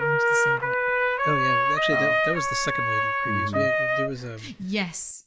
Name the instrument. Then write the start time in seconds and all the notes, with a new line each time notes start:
trumpet
0.00 A#4
0.61 B4
1.18 C#5
1.76 D#5
2.34 C#5
3.52 D#5